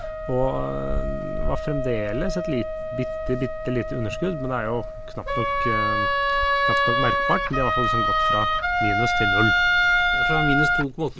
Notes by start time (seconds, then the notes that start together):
0.00 D#5
5.26 C#5
7.52 D#5
8.62 F5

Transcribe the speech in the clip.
Og øh, var fremdeles et lit, bitte, bitte lite underskudd, men det er jo knapt nok, øh, knapt nok merkbart. Men de har i hvert fall liksom gått fra minus til null. Ja, fra minus 2,8